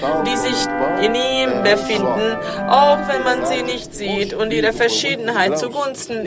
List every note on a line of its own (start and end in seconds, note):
0.00 1.29 B3
0.00 1.25 D4
0.00 1.88 G4
0.00 0.64 G5
0.64 1.27 F5
1.25 2.20 C4
1.25 1.92 C4
1.25 1.90 E5
1.88 2.54 F3
1.88 2.51 A4
1.88 3.16 D5
2.23 2.38 B3
2.41 2.54 A3
2.54 3.14 G3
2.54 3.18 B3
2.54 3.81 G4
3.14 3.77 C3
3.14 3.81 E4
3.14 3.79 C5